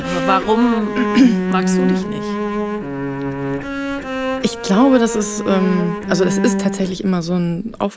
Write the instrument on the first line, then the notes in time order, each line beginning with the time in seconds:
cello
0.00 C4
0.43 A#3
0.82 G#3
1.23 F#3
2.01 G#3
2.81 C#3
3.62 C#4
4.02 C4
4.41 A#3
5.21 G#3
6.03 G3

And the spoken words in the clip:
Aber warum magst du dich nicht? Ich glaube, das ist, ähm, also das ist tatsächlich immer so ein Auf